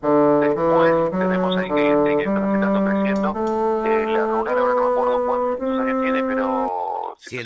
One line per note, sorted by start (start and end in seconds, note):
0.02 0.55 D3
0.55 1.11 E3
1.11 1.66 F#3
1.67 2.23 D3
2.24 3.33 G3
3.33 4.44 A3
4.46 5.57 B3
5.58 6.68 C4